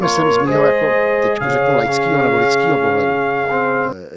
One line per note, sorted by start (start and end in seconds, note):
0.00 0.46 A#3
0.00 0.46 F4
0.00 0.45 A#4
0.00 0.47 C#5
0.45 1.40 G#3
0.45 1.84 G#4
0.45 1.37 C5
0.45 1.40 D#5
1.40 3.93 C#3
1.40 1.85 C#5
1.40 3.93 F5
1.85 3.48 C#4
1.85 3.93 G#4
3.50 3.93 C4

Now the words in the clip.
myslím z mýho, jako teď řeknu laického nebo lidského pohledu, eh,